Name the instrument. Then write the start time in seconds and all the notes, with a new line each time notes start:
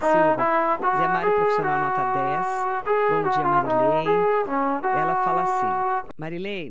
trombone
0.01 D#4
0.38 E4
0.82 F#4
1.22 G#4
1.63 F#4
2.85 G#4
3.24 F#4
3.44 F4
3.65 D#4
4.05 G#4
4.46 C#4
4.82 F#4